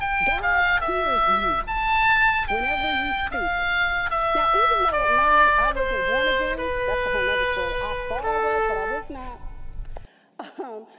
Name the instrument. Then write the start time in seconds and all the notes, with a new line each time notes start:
oboe
0.00 G5
0.42 F5
0.80 E5
1.67 A5
2.48 G5
3.31 F5
4.10 E5
4.92 D5
5.75 C5
6.57 B4
8.23 A4